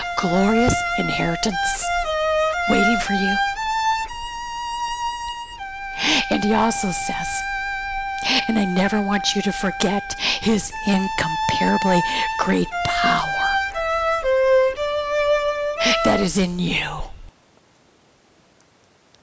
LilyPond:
\new Staff \with { instrumentName = "violin" } { \time 4/4 \tempo 4 = 118 f''2. g''8 f''8 | dis''4 f''4 g''4 a''4 | ais''2. g''4~ | g''1~ |
g''1~ | g''4 a''2.~ | a''4 f''4 g''4 e''4 | c''4 d''2 e''4 | }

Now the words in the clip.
glorious inheritance waiting for you. And he also says, and I never want you to forget his incomparably great power that is in you.